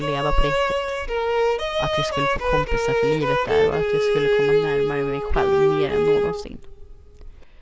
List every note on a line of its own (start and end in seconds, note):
0.00 1.07 C#5
1.07 1.58 A#4
1.58 2.11 D#5
2.11 2.38 C#5
2.39 2.66 B4
2.66 3.20 A#4
3.20 3.47 B4
3.48 3.72 A4
3.72 5.32 G#4
5.33 5.87 G4
5.89 6.43 G#4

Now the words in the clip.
leva på riktigt. Att jag skulle få kompisar för livet där och att jag skulle komma närmare mig själv mer än någonsin.